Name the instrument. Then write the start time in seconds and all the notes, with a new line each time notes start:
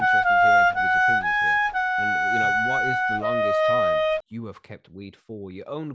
clarinet
0.00 F#5
0.24 F5
0.73 F#5
1.22 G#5
1.72 F#5
3.20 D#5